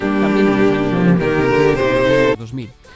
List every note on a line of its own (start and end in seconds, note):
0.00 0.90 G3
0.00 1.79 A#3
0.00 1.17 D4
0.00 1.18 G4
0.90 1.20 F3
1.17 1.49 D#3
1.17 2.06 G4
1.17 1.75 A#4
1.49 1.78 D3
1.75 2.35 C5
1.81 2.35 C3
1.81 2.35 D#4
2.08 2.35 A4